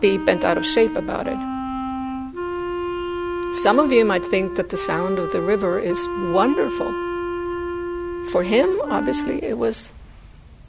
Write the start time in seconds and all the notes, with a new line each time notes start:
0.00 D#4
1.20 C4
2.33 F4
4.70 G4
5.86 F4
8.81 D4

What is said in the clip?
be bent out of shape about it. Some of you might think that the sound of the river is wonderful. For him, obviously, it was